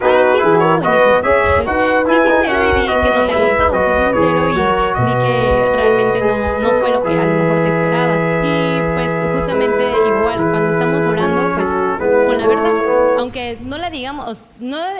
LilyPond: <<
  \new Staff \with { instrumentName = "trumpet" } { \time 4/4 \tempo 4 = 145 b'4. cis''8 dis''4 e''4 | fis''4 gis''4 fis''4 dis''4 | e''4 dis''4 cis''2 | dis''1~ |
dis''4 e''2.~ | e''2. b'4 | c''4 b'2 cis''4 | a'4 b'4 cis''2 | }
  \new Staff \with { instrumentName = "horn" } { \time 4/4 fis'4 gis'8 ais'8 b'4 cis''4 | b'2 ais'4 b'4~ | b'2. ais'4 | b'1~ |
b'1~ | b'1~ | b'8 a'8 gis'2. | fis'4 e'2. | }
  \new Staff \with { instrumentName = "trombone" } { \time 4/4 dis'4 e'4 fis'4 gis'4 | fis'4 e'8 dis'8 cis'4 fis'4 | e'4 fis'4 gis'4 fis'4~ | fis'2. gis'4 |
a'8 fis'8 gis'2.~ | gis'2. e'4~ | e'2. cis'4~ | cis'4 b4 a4 b4 | }
  \new Staff \with { instrumentName = "tuba" } { \time 4/4 b4 e4 b4 cis'4 | dis'4 e'4 fis'4 b4 | gis4 fis4 e4 fis4 | b,4 b4 a4 gis4 |
b4 e2.~ | e2. gis4 | a4 e2 f4 | fis4 gis4 a2 | }
>>